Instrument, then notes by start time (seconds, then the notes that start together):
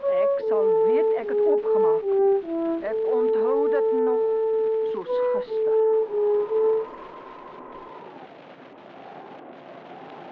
horn
0.00 C#5
0.39 A4
1.21 G#4
1.62 A4
2.01 G4
2.42 E4
2.86 A4
5.05 B4
5.47 A4
6.08 G#4
6.47 A4